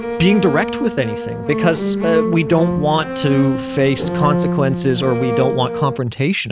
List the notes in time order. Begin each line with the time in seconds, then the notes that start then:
0.00 A#3
1.49 A3
1.76 G3
2.00 A3
2.50 F3
3.00 C4
4.02 F3
5.02 A#3